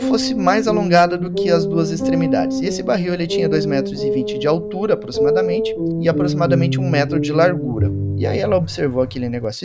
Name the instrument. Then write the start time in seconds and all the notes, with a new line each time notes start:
tuba
0.00 C4
0.67 F3
1.33 G3
1.99 C4
2.63 F#3
3.28 G3
3.97 G#3
5.14 A3
5.76 E3
6.11 D3
6.44 C3
7.07 D3
7.77 G2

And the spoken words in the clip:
fosse mais alongada do que as duas extremidades. E esse barril ele tinha 2,20 metros de altura, aproximadamente, e aproximadamente 1 metro de largura. E aí ela observou aquele negócio